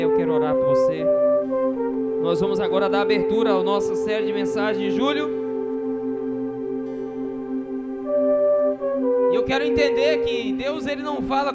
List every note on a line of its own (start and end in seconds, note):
0.00 0.24 A4
0.24 0.47 A#4
0.47 0.96 C5
0.98 1.47 D5
1.49 1.73 C5
1.75 1.93 A#4
1.93 8.03 A4
8.05 8.78 D5
8.78 9.01 C#5
9.01 9.50 B4
9.51 10.49 A#4